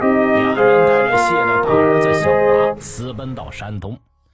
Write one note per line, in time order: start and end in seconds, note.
0.00 0.55 C4
0.00 0.56 D#4
0.00 0.55 G4
0.00 0.55 D#5
0.55 1.09 G#3
0.55 1.10 G#4
0.55 1.11 C5
0.55 1.66 F5
1.09 1.64 A#3
1.09 1.66 F4
1.09 2.23 A#4
1.66 2.19 D#3
1.66 2.21 G4
1.66 2.76 D#5
2.19 2.74 G#3
2.19 2.76 G#4
2.19 2.79 C5